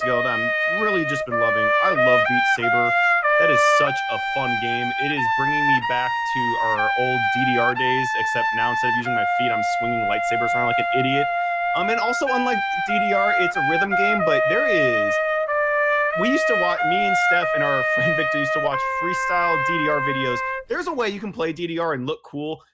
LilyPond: \new Staff \with { instrumentName = "trumpet" } { \time 4/4 \tempo 4 = 93 dis''2 d''4 dis''8 g''8 | f''4 d''4 g''2 | a''4 ais''4. g''4. | a''2 f''2~ |
f''2. g''4 | f''4 g''8 f''8 dis''2 | d''4 dis''4 f''4 dis''4~ | dis''4 c''2. | }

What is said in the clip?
ago that I'm really just been loving. I love Beat Saber. That is such a fun game. It is bringing me back to our old DDR days, except now instead of using my feet, I'm swinging lightsabers around like an idiot. Um, and also, unlike DDR, it's a rhythm game, but there is. We used to watch, me and Steph and our friend Victor used to watch freestyle DDR videos. There's a way you can play DDR and look cool.